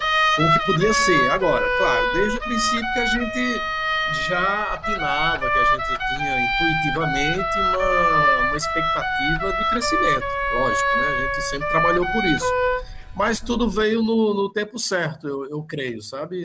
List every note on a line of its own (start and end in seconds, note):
0.00 0.39 D#5
0.39 0.58 E5
0.58 0.78 D#5
0.79 1.39 C#5
1.40 2.40 B4
2.40 2.80 D#5
2.81 3.19 F#5
3.19 4.79 D#5
4.82 4.98 E5
4.98 5.38 F#5
5.41 5.78 D5
5.78 5.98 E5
5.99 6.18 F#5
6.18 6.98 G5
6.99 7.37 F#5
7.37 7.77 E5
7.79 8.59 D5
8.61 9.00 E5
9.00 9.39 F#5
9.39 9.79 E5
9.80 10.20 D5
10.20 11.59 C#5
11.59 11.99 D5
12.01 12.41 F#5
12.41 12.81 B4